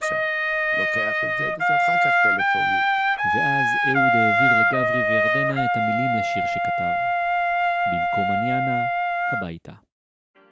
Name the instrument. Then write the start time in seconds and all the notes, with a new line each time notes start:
trumpet
0.01 D#5
1.59 F5
2.38 G5
3.17 G#5
3.94 F5
4.73 D#5
5.55 F5